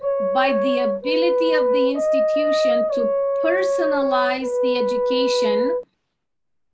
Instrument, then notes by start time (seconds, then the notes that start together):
horn
0.00 C#5
1.02 B4
1.94 D#5
2.89 C#5
4.40 B4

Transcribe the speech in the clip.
by the ability of the institution to personalize the education